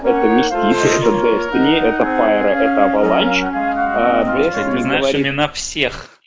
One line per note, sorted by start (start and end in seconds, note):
0.00 0.51 A#3
0.00 0.25 C#4
0.00 0.50 C#5
0.00 0.50 F#5
0.26 0.51 D#4
0.50 1.00 A3
0.50 1.49 F4
0.50 1.00 C5
0.50 0.75 F5
0.77 1.02 D#5
1.00 1.50 A#3
1.00 1.99 A#4
1.00 1.51 C#5
1.49 2.49 D#4
1.49 2.02 D#4
1.49 2.51 F#5
1.99 2.49 C4
1.99 2.99 G#4
2.49 2.99 C#4
2.49 3.98 C#4
2.49 2.98 F5
2.98 3.52 F#3
2.98 3.49 A#4
2.98 3.23 D#5
3.24 3.36 F5
3.39 3.52 F#5
3.52 4.02 G#3
3.52 3.75 G#4
3.52 4.00 F5
3.75 4.25 F#4
3.98 4.52 G#2
3.98 4.48 C4
3.98 4.50 D#5
4.25 5.00 F4
4.50 5.03 C#3
4.50 5.00 G#3
4.50 5.00 C#5